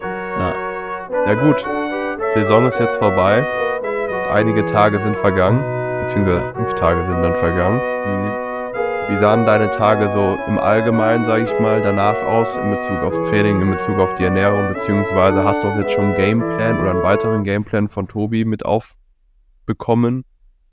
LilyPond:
<<
  \new Staff \with { instrumentName = "trumpet" } { \time 4/4 \tempo 4 = 110 cis''2 b'4 fis''4 | e''4 fis''8 e''8 dis''4 e''8 dis''8 | cis''2 b'2 | cis''4 dis''2. |
f''4 fis''4 gis''2 | fis''4 e''2 dis''4 | cis''2 d''4 e''4 | fis''4 e''4 d''4 cis''4 | }
  \new Staff \with { instrumentName = "horn" } { \time 4/4 ais'2 b'4 a'8 b'8 | cis''2 b'2~ | b'4 ais'4 fis'2 | ais'4 b'2.~ |
b'4 cis''4 dis''4 cis''4~ | cis''8 b'4. cis''4 b'4~ | b'4 ais'4 b'4 a'4~ | a'4 b'4 a'8 gis'8 a'4 | }
  \new Staff \with { instrumentName = "trombone" } { \time 4/4 fis'2 d'8 e'8 fis'8 g'8 | a'8 g'8 fis'2 e'8 fis'8 | gis'4 fis'8 e'8 dis'2 | fis'1 |
gis'4 fis'2 e'4 | fis'4 gis'4 fis'2 | gis'4 fis'2 e'4 | d'4 b4 e'2 | }
  \new Staff \with { instrumentName = "tuba" } { \time 4/4 fis2 b8 cis'8 d'4 | a4 ais4 b8 ais8 gis8 fis8 | e4 fis4 b,2 | fis4 b2. |
ais8 gis8 ais4 b4 cis'4 | dis'4 gis4 ais4 b4 | e4 fis4 b4 cis'4 | d'4 gis4 e4 a4 | }
>>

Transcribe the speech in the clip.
Ja. Ja, gut. Die Saison ist jetzt vorbei. Einige Tage sind vergangen, beziehungsweise ja. fünf Tage sind dann vergangen. Mhm. Wie sahen deine Tage so im Allgemeinen, sage ich mal, danach aus in Bezug aufs Training, in Bezug auf die Ernährung, beziehungsweise hast du auch jetzt schon einen Gameplan oder einen weiteren Gameplan von Tobi mit aufbekommen?